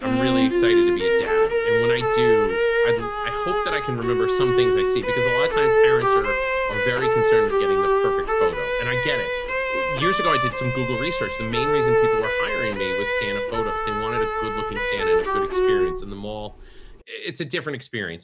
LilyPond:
\new Staff \with { instrumentName = "viola" } { \time 4/4 \tempo 4 = 120 c'4 f'4 ais'8 a'8 ais'4 | a'4 ais'4 gis'2 | fis'2 b'4 a'4 | g'8 c''4 b'8 a'4 g'4~ |
g'8 a'8 b'2 c''4 | d''4 c''2 a'4~ | a'8 b'8 c''8 b'4. a'4~ | a'4. b'8 a'8 g'8 fis'4 | }